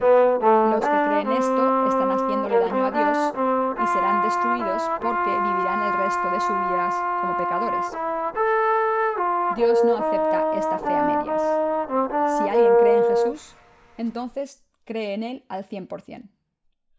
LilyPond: \new Staff \with { instrumentName = "trombone" } { \time 4/4 \tempo 4 = 144 b4 a4 d'4 c'4~ | c'2 ais8 c'8 d'4 | c'4 f'2 e'4 | f'1~ |
f'2. e'4 | a'2 f'4 ais4 | dis'2 d'4 dis'4~ | dis'8 c'8 d'4 ais2 | }